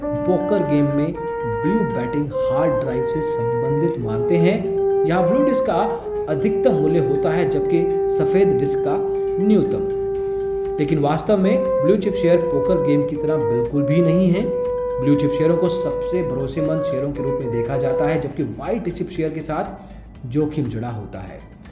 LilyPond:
\new Staff \with { instrumentName = "horn" } { \time 4/4 \tempo 4 = 105 d'2 ais'2 | c''4 ais'2 gis'4 | g'4 c''4 ais'8 gis'8 g'4~ | g'1~ |
g'1 | c''4 b'2 ais'4 | cis''4 b'2.~ | b'4 cis''4 b'8 ais'8 b'4 | }